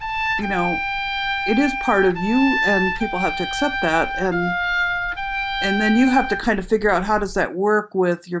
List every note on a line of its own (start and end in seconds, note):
0.00 0.42 A5
0.42 2.14 G5
2.15 3.00 A5
3.00 4.28 G5
4.31 5.16 F5
5.16 6.44 G5